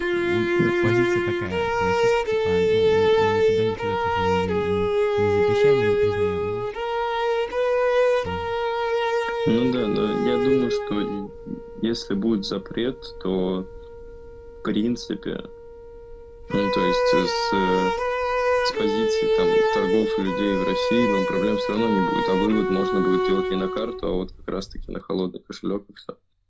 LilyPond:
\new Staff \with { instrumentName = "violin" } { \time 4/4 \tempo 4 = 80 f'2 ais'4 a'4~ | a'4 ais'4 gis'2~ | gis'4 ais'4 b'4 ais'4~ | ais'4 gis'2 ais'4~ |
ais'1~ | ais'2 b'4 ais'4 | b'4 a'2 b'4~ | b'4 ais'4 fis'2 | }